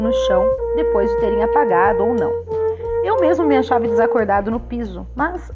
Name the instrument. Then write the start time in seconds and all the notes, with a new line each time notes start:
horn
0.00 C5
0.58 A#4
2.46 A4
2.79 A#4
3.11 C5
3.39 A4
3.68 A#4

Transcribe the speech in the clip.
no chão, depois de terem apagado ou não. Eu mesmo me achava desacordado no piso, mas